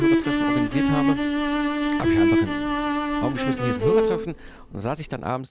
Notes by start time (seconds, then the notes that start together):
0.00 E4
0.24 D4
0.72 C#4
1.16 D4
2.02 E4
2.45 D4
3.35 C4
3.57 B3
3.80 A3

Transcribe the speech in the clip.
Hörertreffen organisiert habe, habe ich einfach in den Raum geschmissen, hier ist ein Hörertreffen und dann saß ich dann abends,